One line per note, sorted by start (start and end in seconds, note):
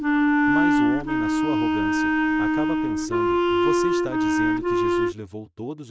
0.00 1.02 D4
1.04 3.07 D#4
3.08 4.08 F4
4.08 4.59 D#4
4.60 5.11 F4